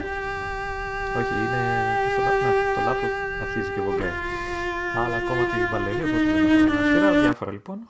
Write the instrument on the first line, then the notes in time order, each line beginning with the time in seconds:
cello
0.00 G4
4.01 F4
6.02 D#4
6.68 D4